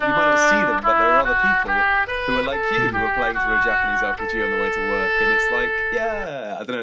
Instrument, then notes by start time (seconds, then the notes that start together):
oboe
0.00 D4
0.83 E4
1.23 F#4
1.67 G4
2.07 B4
2.51 A4
2.92 G4
3.34 F#4
4.18 A4